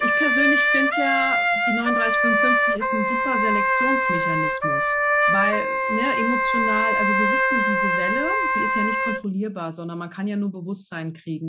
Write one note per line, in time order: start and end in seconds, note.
0.00 0.91 D5
0.91 1.83 F5
1.85 2.77 D5
2.80 4.61 C5
4.61 5.51 D5
5.51 9.21 C5